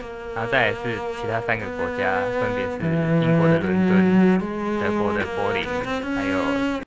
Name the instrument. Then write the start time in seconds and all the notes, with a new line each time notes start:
cello
0.00 A#3
1.60 B3
2.81 E3
3.62 F#3
4.40 G#3
5.23 A#3
5.64 B3
5.84 C4
6.02 C#4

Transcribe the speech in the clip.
然后再来是其他三个国家，分别是英国的伦敦、德国的柏林，还有